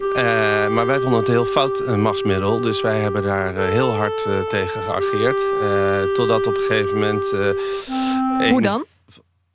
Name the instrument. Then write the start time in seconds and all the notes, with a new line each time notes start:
clarinet
0.00 G4
3.55 A4
4.97 G4
7.87 C4